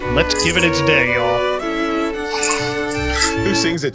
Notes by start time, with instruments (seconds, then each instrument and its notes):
0.00 cello B3, viola D4, violin F#4 B4
0.28 violin G#4
0.53 viola E4, violin A#4 C#5
1.05 viola F#4, violin B4 D5
1.59 cello C#4, viola E4, violin A4 E5
2.13 viola D4, cello D4, violin F#5
2.93 violin G5
3.18 cello C#4, viola E4, violin A5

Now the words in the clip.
Let's give it its day, y'all. Who sings it?